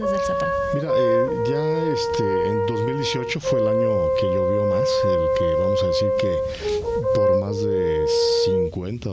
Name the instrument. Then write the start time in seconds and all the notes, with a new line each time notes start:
horn
0.00 C#5
0.86 C5
1.27 A#4
3.43 C5
6.60 G#4
6.84 A#4
7.02 C5
7.46 A#4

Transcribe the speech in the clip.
desde el Zapal? Mira, eh, ya este, en 2018 fue el año que llovió más, el que vamos a decir que por más de 50